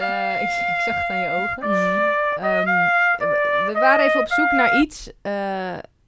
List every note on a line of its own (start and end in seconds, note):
0.00 1.60 F5
1.61 2.41 D5
2.42 2.65 D#5
2.65 3.19 F5
3.19 3.73 D5
3.74 4.28 D#5
4.30 4.83 F5